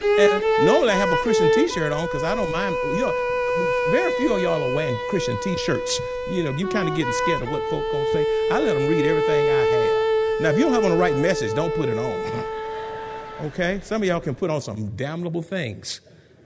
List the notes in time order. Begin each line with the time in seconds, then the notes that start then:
0.01 G#4
0.41 A4
0.88 B4
1.25 A4
1.69 B4
6.61 F#4
7.00 B4
7.45 A4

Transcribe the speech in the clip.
and normally I have a Christian T-shirt on because I don't mind. You know, very few of y'all are wearing Christian T-shirts. You know, you kind of getting scared of what folk gonna say. I let them read everything I have. Now, if you don't have on the right message, don't put it on. okay? Some of y'all can put on some damnable things